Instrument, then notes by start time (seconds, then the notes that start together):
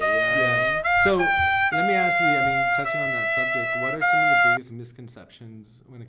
trumpet
0.00 D#5
0.83 F5
1.18 G5
1.71 F5
2.84 E5
4.00 F5